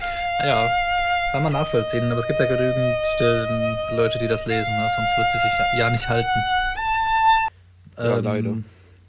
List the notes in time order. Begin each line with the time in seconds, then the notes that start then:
0.00 F5
1.52 D#5
4.48 F5
6.01 F#5
6.75 A5